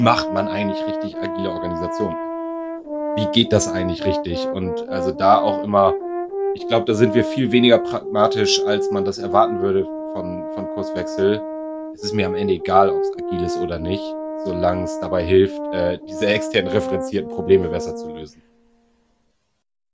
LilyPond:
\new Staff \with { instrumentName = "horn" } { \time 4/4 \tempo 4 = 105 dis'2 e'2~ | e'4 d'4 e'4 d'8 c'8 | ais8 c'8 d'4 g'8 f'8 g'8 f'8 | dis'4 f'4 g'2 |
f'4 dis'2.~ | dis'4 gis'4 g'4 f'4 | dis'2. d'4 | dis'4 c'4 ais2 | }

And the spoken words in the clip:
macht man eigentlich richtig agile Organisation? Wie geht das eigentlich richtig? Und also da auch immer, ich glaube, da sind wir viel weniger pragmatisch, als man das erwarten würde von, von Kurswechsel. Es ist mir am Ende egal, ob es agil ist oder nicht solange es dabei hilft, äh, diese extern referenzierten Probleme besser zu lösen.